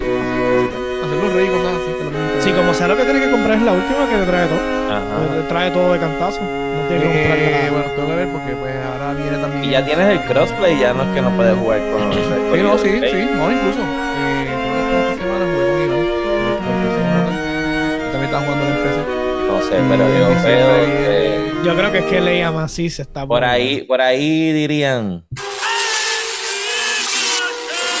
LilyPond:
<<
  \new Staff \with { instrumentName = "violin" } { \time 4/4 \tempo 4 = 85 b'4 dis''2 fis''4 | f''4 fis''2 f''4~ | f''1~ | f''4 dis''8 f''2 dis''8~ |
dis''2~ dis''8 f''4 fis''8~ | fis''8 f''4 cis''4 d''4 dis''8~ | dis''8 fis''4 f''4. dis''4 | f''2 dis''2 | }
  \new Staff \with { instrumentName = "violin" } { \time 4/4 fis'4 b'2 gis'4~ | gis'4 ais'4 gis'2~ | gis'1~ | gis'2~ gis'8 ais'4.~ |
ais'8 gis'2. ais'8~ | ais'8 c''4 ais'2~ ais'8~ | ais'2~ ais'8 gis'8 fis'4 | b'4 ais'8 gis'4 f'8 g'4 | }
  \new Staff \with { instrumentName = "viola" } { \time 4/4 dis'4 fis'2 dis'4 | cis'2 dis'4 cis'4~ | cis'1~ | cis'1~ |
cis'8 c'2 cis'4.~ | cis'8 c'4 f'2 ais8~ | ais8 dis'4. d'4 dis'4~ | dis'4 d'4 dis'4 ais4 | }
  \new Staff \with { instrumentName = "cello" } { \time 4/4 b,4 b2 c'4 | cis'4 ais4 c'4 cis'4~ | cis'4 cis2.~ | cis8 cis'4. c'8 ais8 gis8 fis8~ |
fis8 gis2 cis'8 c'8 ais8~ | ais8 a4 ais4. gis8 fis8 | f8 dis4 ais4 b4 ais8 | gis8 f8 ais4 dis2 | }
>>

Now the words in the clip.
así a vacilar. A hacer los reyes y cosas así, que es lo que me interesa. Sí, como sea lo que tienes que comprar es la última que te trae todo. Ajá. Te trae todo de cantazo. No tienes que comprar Eh, la... bueno, tengo que ver porque pues ahora viene también. Y ya tienes el eh, crossplay, ya no es que no puedes jugar con. Sí, no, sí, Play. sí. No, incluso eh, creo que fue en esta semana jugué con Iván por, por PC como tal. Él también estaba jugándolo en PC. No sé, y pero en yo diciembre creo que. Yo creo que es que Leia se está por ahí, por ahí dirían.